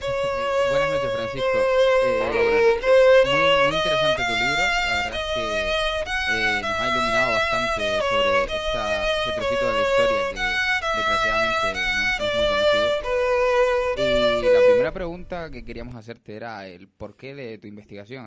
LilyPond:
\new Staff \with { instrumentName = "violin" } { \time 4/4 \tempo 4 = 129 cis''2. c''4~ | c''4 ais'4 c''4 cis''4 | dis''4 f''2 dis''4~ | dis''4 fis''4~ fis''16 e''4.~ e''16~ |
e''8. dis''8 cis''4 dis''4.~ dis''16~ | dis''16 cis''2 fis''4 e''8.~ | e''4~ e''16 fis''4 d''4.~ d''16 | b'2 d''4 b'4 | }